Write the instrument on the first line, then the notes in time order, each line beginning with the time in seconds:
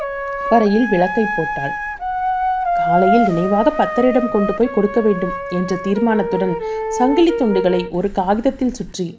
flute
0.00 C#5
0.65 G#5
1.99 F#5
2.64 F5
3.28 D#5
4.62 C#5
5.94 A#4
6.59 A4
7.27 A#4